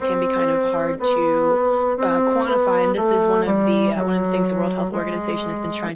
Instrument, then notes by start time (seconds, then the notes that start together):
bassoon
0.00 C4
0.99 B3
1.97 C4
2.45 B3
2.96 A3
3.45 G3
3.94 F#3
4.91 G#3